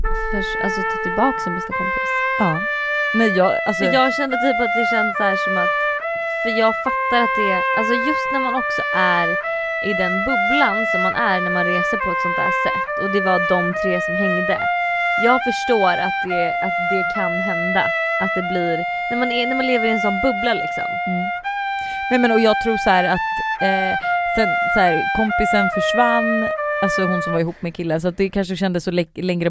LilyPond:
\new Staff \with { instrumentName = "trumpet" } { \time 4/4 \tempo 4 = 70 a'2 c''4 d''4 | e''4 f''4 d''4 e''4 | c''2 d''4 e''4 | f''8 e''8 d''4 c''4 d''4 |
dis''4 f''4 g''4 f''4 | e''4. f''2~ f''8~ | f''4 g''2 a''8 g''8 | f''4 g''8 f''8 dis''4 d''4 | }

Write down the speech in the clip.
förs- alltså, ta tillbaka sin bästa kompis. Ja. Nej jag, alltså. För jag kände typ att det känns så här som att, för jag fattar att det är, alltså just när man också är i den bubblan som man är när man reser på ett sånt där sätt och det var de tre som hängde. Jag förstår att det, att det kan hända. Att det blir, när man, är, när man lever i en sån bubbla liksom. Mm. Nej men och jag tror så här att eh, sen så här, kompisen försvann, alltså hon som var ihop med killen så att det kanske kändes så lä- längre